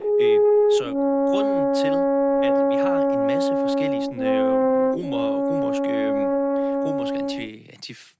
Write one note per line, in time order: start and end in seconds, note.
0.00 0.83 G#4
0.84 4.15 C#4
4.15 4.98 C4
5.00 7.50 C#4